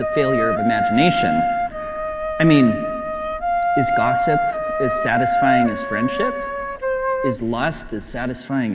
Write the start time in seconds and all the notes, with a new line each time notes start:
0.00 D#5
0.56 F5
1.70 D#5
3.40 F5
4.51 D#5
5.10 F5
5.65 C#5
6.81 C5